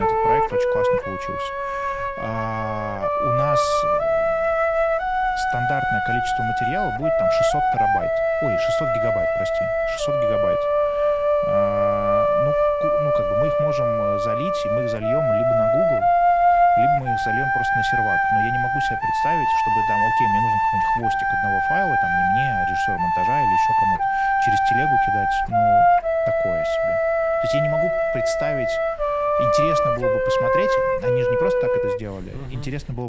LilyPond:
\new Staff \with { instrumentName = "flute" } { \time 4/4 \tempo 4 = 60 a'8 b'8 cis''2 d''4 | e''4 fis''2 e''8 fis''16 g''16 | e''2 d''2~ | d''2. e''4 |
f''4 g''2 a''4~ | a''4 g''2 a''4 | g''4. f''8 e''2~ | e''4 d''4 c''4 b'4 | }